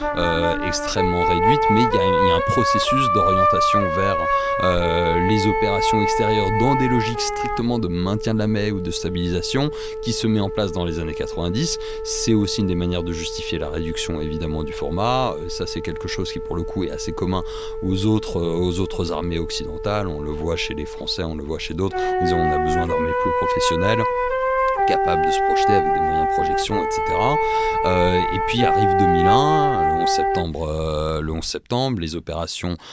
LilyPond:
\new Staff \with { instrumentName = "flute" } { \time 4/4 \tempo 4 = 63 d'4 a'4 b'8 cis''8 d''4 | cis''4 a'2~ a'8 gis'8 | a'1~ | a'1~ |
a'1~ | a'2. fis'4 | b'4. c''8 g'2 | a'2 g'2 | }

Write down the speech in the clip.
euh, extrêmement réduites, mais il y, a, un processus d'orientation vers euh, les opérations extérieures dans des logiques strictement de maintien de la paix ou de stabilisation qui se met en place dans les années 90. C'est aussi une des manières de justifier la réduction évidemment du format. Euh, ça, c'est quelque chose qui pour le coup est assez commun aux autres, aux autres armées occidentales. On le voit chez les Français, on le voit chez d'autres, on a besoin d'armées plus professionnelles capable de se projeter avec des moyens de projection, etc. Euh, et puis arrive 2001, le 11 septembre, euh, le 11 septembre, les opérations